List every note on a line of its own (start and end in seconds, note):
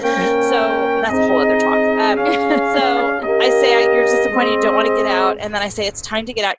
0.00 1.08 A#3
0.00 1.07 C#4
0.00 1.08 A#4
0.00 1.08 G5
1.08 2.16 C4
1.08 2.14 D#4
1.08 3.22 G#4
1.08 2.16 D#5
2.14 3.21 C#4
2.14 4.28 C#4
2.14 3.22 F5
3.22 4.30 A#3
3.22 4.29 G4
3.22 5.36 D#5
4.28 5.35 G#3
4.28 5.37 C4
4.28 5.40 G#4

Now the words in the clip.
Right. So that's a whole other talk. Um, so I say, I, You're disappointed, you don't want to get out. And then I say, It's time to get out.